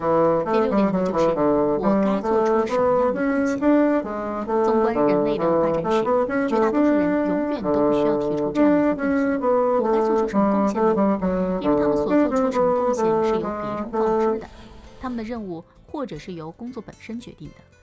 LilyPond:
\new Staff \with { instrumentName = "bassoon" } { \time 4/4 \tempo 4 = 134 e4 a8 g8 fis8 e8 d4 | g4 a4 b4 cis'4 | d'4 gis4 a4 d4 | e4 a8 b8 cis'8 a8 d'4~ |
d'4 d2 d'4 | cis'4 b4 a4 g4 | a8 g8 fis4 d4 d'8 c'8 | b4 a4 gis4 a4 | }